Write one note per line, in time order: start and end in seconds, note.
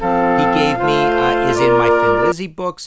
0.00 0.79 F3
0.00 0.76 C4
0.00 0.78 A4
0.00 1.55 F5
0.76 1.58 A3
0.76 2.32 F4
0.76 1.56 C5
1.55 2.32 A#3
1.55 2.32 A#4
1.55 2.32 D5